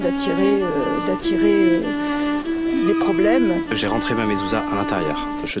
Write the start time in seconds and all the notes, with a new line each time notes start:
0.00 C#4
0.60 D4
1.23 E4
1.83 D4
2.44 E4
3.67 D4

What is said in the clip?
d'attirer, euh, euh, des problèmes. J'ai rentré ma mezouza à l'intérieur. Je